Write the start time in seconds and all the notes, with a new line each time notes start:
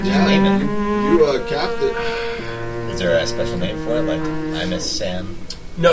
0.00 G3
0.62 G#3
1.19 A#3
2.38 A#2
3.59 D#3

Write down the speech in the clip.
did Yeah, you name it? you you uh, capped it. Is there a special name for it? Like I'm a Sam. No,